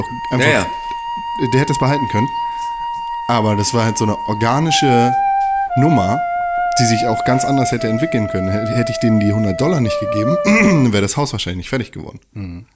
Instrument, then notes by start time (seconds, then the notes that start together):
flute
0.00 A#5
4.66 G5
5.68 F5
7.76 E5
9.82 D5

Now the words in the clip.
auch einfach, Ja, der hätte es behalten können, aber das war halt so eine organische Nummer, die sich auch ganz anders hätte entwickeln können. Hätte ich denen die 100 Dollar nicht gegeben, wäre das Haus wahrscheinlich nicht fertig geworden.